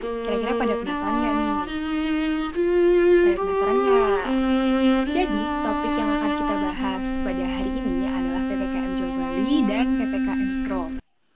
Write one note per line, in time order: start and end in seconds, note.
0.02 0.86 A#3
0.86 1.67 D4
1.67 2.51 D#4
2.54 3.36 F4
3.36 4.21 G4
4.25 5.06 C4
5.06 6.75 D4
6.75 10.98 C4